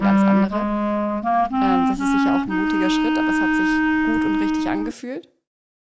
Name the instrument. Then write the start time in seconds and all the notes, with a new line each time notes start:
clarinet
0.00 G3
0.49 G#3
1.23 A#3
1.50 C4
1.96 C#4
2.47 D#4